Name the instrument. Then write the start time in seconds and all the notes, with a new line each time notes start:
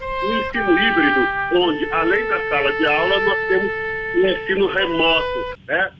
oboe
0.00 C5
0.53 G4
1.61 A4
4.78 B4